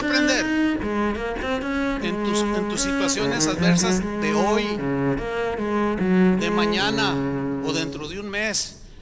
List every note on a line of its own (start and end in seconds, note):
0.00 0.36 D4
0.36 0.76 D#4
0.82 1.15 G#3
1.15 1.35 A#3
1.42 1.61 C4
1.61 2.00 C#4
2.00 2.77 G#3
2.77 3.17 C#4
3.19 3.34 C#3
3.34 3.54 D#3
3.58 3.78 F3
3.80 4.00 F#3
4.01 4.78 G#3
4.78 5.18 C#3
5.18 5.57 A#3
5.57 5.97 G#3
5.99 6.38 F#3
6.38 6.78 G#3
6.79 7.99 C#3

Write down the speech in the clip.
aprender? En tus, en tus situaciones adversas de hoy, de mañana o dentro de un mes.